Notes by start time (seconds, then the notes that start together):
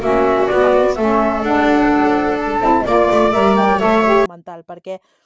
0.00 A#3 C#4 F#4 E5
0.47 B3 D5
0.94 A3 C#4 A4 E5
1.42 D4 F#5
2.39 A5
2.60 C4 E4
2.84 A#3 F4 D5
3.10 A3
3.31 G3 A#4 E5
3.56 G5
3.78 A3 A4 C#5 E5
4.05 G4